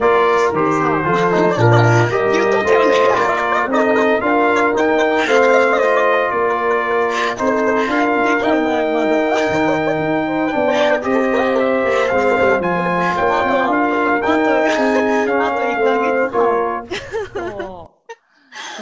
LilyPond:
<<
  \new Staff \with { instrumentName = "trumpet" } { \time 4/4 \tempo 4 = 114 d''4 c''2 ais'4 | dis''2 d''4 dis''4 | f''4 g''4 f''4 dis''4 | d''2 c''4 f''4 |
g''1~ | g''4 dis''4 e''4 f''4 | gis''4 g''4 f''4 g''4 | gis''4 f''2 cis''4 | }
  \new Staff \with { instrumentName = "horn" } { \time 4/4 ais'2 a'4 f'4 | ais'4 c''4 ais'4 a'4 | ais'2 c''2 | ais'2 a'4 ais'4~ |
ais'2.~ ais'8 c''8 | d''4 c''2.~ | c''4 cis''4 ais'2 | gis'4. ais'8 c''4 ais'4 | }
  \new Staff \with { instrumentName = "trombone" } { \time 4/4 f'4 g'4 f'8 dis'8 d'4 | g'4 f'2 dis'4 | f'4 dis'4 c'4 f'4~ | f'2 dis'4 f'4 |
dis'1 | d'4 g'2 c'4 | f'2. dis'4~ | dis'4 cis'4 c'4 f'4 | }
  \new Staff \with { instrumentName = "tuba" } { \time 4/4 ais4 dis4 f4 ais,4 | g4 a4 ais4 c'4 | d'4 dis'4 a2 | ais2 c'4 d'4 |
dis'2 dis4 dis'4 | b4 c'4. ais8 gis8 g8 | f4 ais8 c'8 d'4 dis'4 | c'4 cis'4 a4 ais4 | }
>>